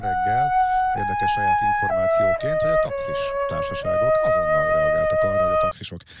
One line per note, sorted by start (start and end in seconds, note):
0.00 0.95 F#5
0.96 1.89 G#5
1.89 2.37 E5
2.39 2.86 D#5
2.88 3.83 C#5
3.83 5.71 D#5